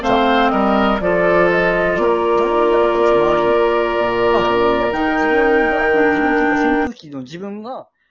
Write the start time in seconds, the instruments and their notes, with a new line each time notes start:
0.00 bassoon A3, clarinet C4, oboe C5, flute F5
0.49 bassoon G3, oboe A#4, flute D#5
1.00 bassoon F3, clarinet F4, oboe A4, flute D5
1.50 flute D#5
1.97 bassoon A#3, oboe A#4, flute D5
3.97 bassoon A#2
4.91 bassoon D#3, clarinet D#4, flute G5
5.92 clarinet D4